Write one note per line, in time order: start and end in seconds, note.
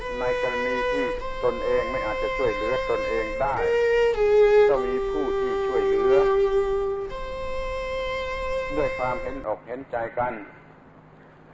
0.00 1.18 B4
1.20 3.55 C5
3.56 4.14 A#4
4.14 4.73 G#4
4.74 7.09 G4
7.10 9.44 C5